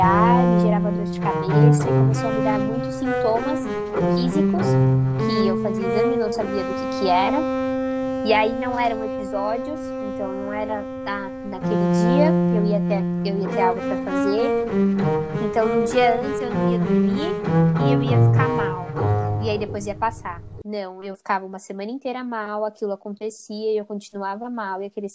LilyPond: \new Staff \with { instrumentName = "double bass" } { \time 4/4 \tempo 4 = 98 f2 dis8 d8 c8 c'8~ | c'4 b8 c'8 gis8 f8 g8 c8~ | c8 a4 ais4 c'4.~ | c'1~ |
c'2. f4~ | f2 ais8 c'8 cis'8 ais8 | g8 dis8 gis8 ais8 b8 gis8 f8 g8 | gis8 e8 cis8 ais,8 dis4 gis,4 | }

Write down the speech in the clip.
ar, me gerava dor de cabeça, e começou a me dar muitos sintomas físicos que eu fazia exame e não sabia do que que era. E aí não eram episódios, então não era ah, naquele dia, eu ia ter, eu ia ter algo para fazer. Então, num dia antes eu não ia dormir e eu ia ficar mal. E aí depois ia passar. Não, eu ficava uma semana inteira mal, aquilo acontecia e eu continuava mal e aqueles